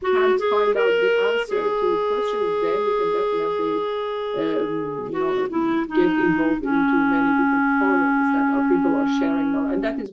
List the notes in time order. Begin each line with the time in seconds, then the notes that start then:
0.02 F#4
0.39 G#4
0.74 A#4
1.47 G#4
5.12 F#4
5.49 E4
5.87 D#4
6.61 C#4